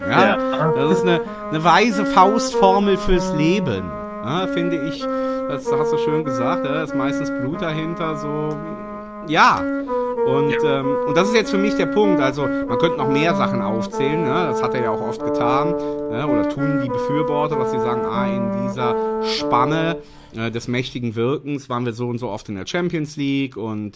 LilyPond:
\new Staff \with { instrumentName = "bassoon" } { \time 4/4 \tempo 4 = 96 cis'8 c'8 ais4 gis4 cis'8 c'8 | ais8 gis8 fis4 gis4 cis'4 | c'4 ais4 c'4 cis'4 | gis2.~ gis16 cis'8 b16~ |
b16 ais4 b4 cis'4 d'8 cis'16~ | cis'16 b8 a8 g4 a4.~ a16~ | a16 d4.~ d16 d'8 cis'8 b4 | a4 g4 a4 d4 | }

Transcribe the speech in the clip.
Ja, Ja. das ist eine, eine weise Faustformel fürs Leben. Ja, finde ich, das hast du schön gesagt, ja, ist meistens Blut dahinter, so, ja. Und, ähm, und das ist jetzt für mich der Punkt. Also, man könnte noch mehr Sachen aufzählen. Ne? Das hat er ja auch oft getan. Ne? Oder tun die Befürworter, dass sie sagen, ah, in dieser Spanne äh, des mächtigen Wirkens waren wir so und so oft in der Champions League und